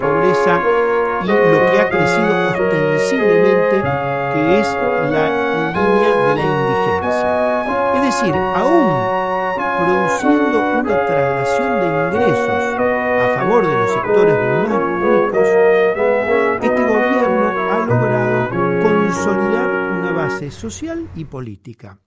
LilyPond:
<<
  \new Staff \with { instrumentName = "trumpet" } { \time 4/4 \tempo 4 = 94 cis''2 dis''4 f''8 fis''8 | dis''2 f''2 | fis''4 gis''4 ais''4 gis''4~ | gis''4 ais''2 gis''4 |
fis''4 f''2 fis''4 | dis''4 cis''4 b'4 cis''4 | dis''4 e''4 dis''4 cis''4 | b'4 cis''4 ais'2 | }
  \new Staff \with { instrumentName = "horn" } { \time 4/4 gis'4 ais'4 c''4 cis''4~ | cis''4 c''4 cis''2~ | cis''4 b'4 ais'4 dis''4 | cis''2.~ cis''8 b'8 |
a'8 b'8 cis''2. | b'4 ais'4 gis'8 fis'8 f'4 | ais'4 gis'4 fis'8 b'4 ais'8 | fis'4 gis'4 fis'2 | }
  \new Staff \with { instrumentName = "trombone" } { \time 4/4 f'2 fis'4 gis'4 | ais'4 gis'2. | cis'4 f'4 fis'2 | f'4 fis'2 f'4 |
fis'4 gis'2 fis'4~ | fis'4.~ fis'16 e'16 dis'4 cis'8 b8 | ais4 b8 cis'8 dis'16 e'16 fis'4 e'8 | dis'4 cis'2. | }
  \new Staff \with { instrumentName = "tuba" } { \time 4/4 cis'4 ais4 gis8 fis8 f4 | fis4 gis4 cis4 cis'8 b8 | ais4 gis4 fis4 b4 | cis'4 fis2 cis'4 |
d'4 cis'2 ais4 | b4 fis4 gis4 ais8 gis8 | fis4 gis8 ais8 b4 fis4 | b,4 f4 fis2 | }
>>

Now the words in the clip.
pobreza y lo que ha crecido ostensiblemente, que es la línea de la indigencia. Es decir, aún produciendo una traslación de ingresos a favor de los sectores más ricos, este gobierno ha logrado consolidar una base social y política.